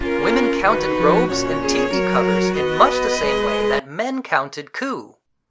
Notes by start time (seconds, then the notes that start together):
0.00 A#3 C#4 F4 A#4
0.64 D#3 D#4 F#4 B4
0.98 F3
1.26 A#2 C#4 C#5
1.62 G#4
1.89 F#3 F#4 A#4
2.53 B3 B4 D#5
3.20 G#3 G#4